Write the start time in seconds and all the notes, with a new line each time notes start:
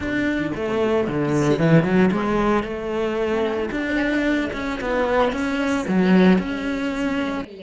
0.00 D4
0.55 A3
1.07 D3
1.58 E3
1.83 F#3
2.11 G#3
2.63 A3
3.71 D4
4.53 C#4
4.81 B3
5.32 C#4
5.88 F#3
6.38 C#4